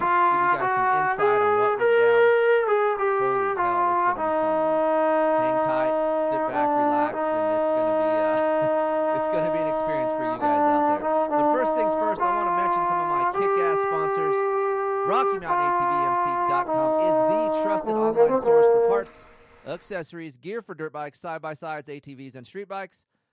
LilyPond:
\new Staff \with { instrumentName = "trombone" } { \time 4/4 \tempo 4 = 101 f'4 fis'4 gis'4 ais'4~ | ais'8 gis'8 g'4 f'4 dis'4~ | dis'2. d'4 | dis'1~ |
dis'4. d'4 dis'8 d'8 dis'8~ | dis'8 f'2 g'4.~ | g'2 f'2 | dis'2 a8 ais16 c'16 ais4 | }